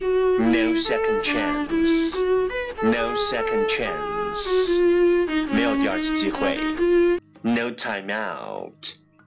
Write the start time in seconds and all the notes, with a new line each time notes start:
0.01 F#4
0.42 E4
0.85 A4
1.25 D4
1.69 E4
2.13 F#4
2.49 B4
2.77 A4
2.96 G#4
3.37 A4
3.84 G#4
4.45 F#4
4.65 F4
5.27 D#4
5.46 C#4
5.89 D#4
6.35 C#4
6.55 D#4
6.77 F4